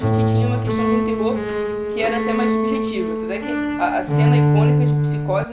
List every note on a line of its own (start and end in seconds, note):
0.00 0.67 A2
0.67 1.35 A3
1.35 2.03 G#3
2.06 3.40 A3
3.40 4.08 D4
4.08 5.44 D3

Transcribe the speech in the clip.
gente tinha uma questão de um terror que era até mais subjetivo. Tudo é que a, a cena icônica de psicose,